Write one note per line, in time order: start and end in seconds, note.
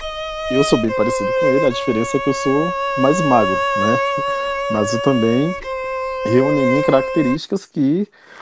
0.00 0.87 D#5
0.87 1.70 C5
1.70 5.61 C#5
5.63 7.37 C5